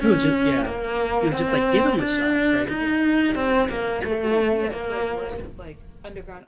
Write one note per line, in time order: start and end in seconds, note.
0.00 0.65 C#4
0.65 1.32 A#3
1.32 1.99 C4
1.99 2.66 D4
2.68 3.34 D#4
3.34 3.68 C4
3.69 4.02 A#3
4.04 4.71 A3
4.71 5.38 A#3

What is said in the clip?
he was just yeah. He, was just like give him a shot, right? yeah, and Yeah. it's a good idea to like let like underground